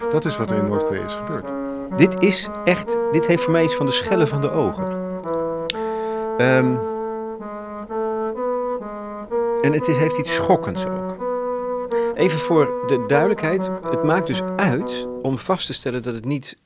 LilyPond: \new Staff \with { instrumentName = "bassoon" } { \time 4/4 \tempo 4 = 126 ais8 gis8 fis8 dis8 gis4 cis4 | fis4 gis4 ais4 b4~ | b8 a8 gis4 fis4 e4 | a2.~ a8 gis8~ |
gis8 a4 b4 gis4 ais8~ | ais8 b4 e4 fis4 b8~ | b4 ais8 b2 ais8 | gis8 fis8 e4 fis4 b,4 | }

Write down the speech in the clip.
Dat is wat er in Noord-Korea is gebeurd. Dit is echt, dit heeft voor mij iets van de schellen van de ogen. Um, en het is, heeft iets schokkends ook. Even voor de duidelijkheid, het maakt dus uit om vast te stellen dat het niet